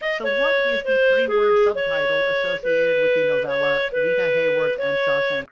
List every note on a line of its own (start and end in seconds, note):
0.01 0.23 D#5
0.23 0.85 C#5
0.85 1.27 C5
1.27 1.71 G#4
1.74 2.61 C#5
2.62 3.47 B4
3.47 3.91 C#5
3.92 4.78 B4
4.78 5.43 C#5